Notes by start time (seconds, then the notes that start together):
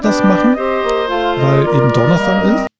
0.00 B3 D4 G4 D5
0.54 C4 G4 C5 D#5
0.83 A#3
1.07 A3 F4 F5
1.36 D#5
1.62 A#3 A#4 D5
1.90 G#3
2.15 G3 A#3 D#5
2.42 C4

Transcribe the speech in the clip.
das machen, weil eben Donnerstag ist